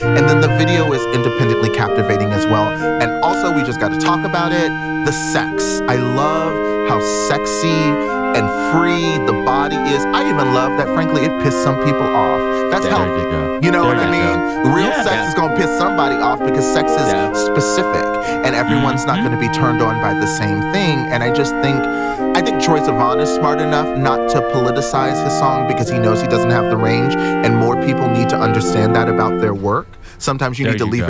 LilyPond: <<
  \new Staff \with { instrumentName = "clarinet" } { \time 4/4 \tempo 4 = 65 ais'8 c''8 d''4 dis''4 f''4 | g''2 dis''2~ | dis''8. f''4 g''2 dis''16~ | dis''2~ dis''8. f''4 g''16~ |
g''8. f''4 dis''4 f''4~ f''16~ | f''8. g''2~ g''16 f''4 | dis''2 d''4 dis''4 | c''4 ais'4 c''8. ais'16 a'4 | }
  \new Staff \with { instrumentName = "flute" } { \time 4/4 f'4 ais'2.~ | ais'2~ ais'8. c''4~ c''16~ | c''2~ c''16 b'16 a'16 b'4 c''16~ | c''2~ c''8. ais'4~ ais'16~ |
ais'4~ ais'16 gis'8 g'4 c''4 ais'16~ | ais'2.~ ais'8 gis'8 | g'4 f'2 g'4 | f'4 g'2 f'4 | }
  \new Staff \with { instrumentName = "clarinet" } { \time 4/4 d'8 dis'8 f'4 ais8 dis'4 d'8 | dis'1~ | dis'16 d'8 c'8 d'8 dis'8 d'16 c'16 d'4 dis'16~ | dis'16 f'8 g'2 f'4 dis'16~ |
dis'8. d'4 dis'2 d'16~ | d'8. dis'2~ dis'16 d'4 | dis'4 c'4 ais2 | a4 d'4 c'2 | }
  \new Staff \with { instrumentName = "tuba" } { \time 4/4 ais,4 ais8 gis8 g8 dis8 ais4 | dis2 g4 gis4~ | gis4.~ gis16 g2 c'16~ | c'2~ c'8. d'4 dis'16~ |
dis'8. ais4 c'8 ais8 gis4 ais16~ | ais8. dis2~ dis16 ais4 | c'4 a4 ais4 dis4 | f2 e4 f4 | }
>>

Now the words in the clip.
And then the video is independently captivating as well. And also, we just got to talk about it the sex. I love how sexy and free the body is. I even love that, frankly, it pissed some people off. That's There healthy. you go. You know There what I you go. mean? Real Yeah. sex Yeah. is going to piss somebody off because sex is Yeah. specific and everyone's not mm-hmm. going to be turned on by the same thing. And I just think, I think Troye Sivan is smart enough not to politicize his song because he knows he doesn't have the range, and more people need to understand that about their work. Sometimes you There need to you leave go.